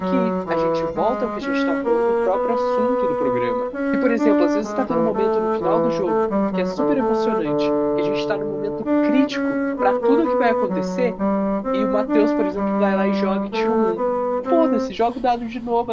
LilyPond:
\new Staff \with { instrumentName = "bassoon" } { \time 4/4 \tempo 4 = 129 fis4 e4 gis4 cis'4 | ais4 b2. | cis'4 d'4 gis8 e8 a4 | e4 a8 g8 fis8 d8 a4 |
d2. d'4 | cis'4 b8 ais8 b4 fis4 | g4 c'4 d'4 g4~ | g4 a4 b4 c'4 | }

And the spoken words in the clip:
que a gente volta ao que a gente tava falando do próprio assunto do programa. E, por exemplo, às vezes tá tendo um momento no final do jogo que é super emocionante, que a gente tá num momento crítico para tudo que vai acontecer, e o Matheus, por exemplo, vai lá e joga e tira um 1 foda-se, joga o dado de novo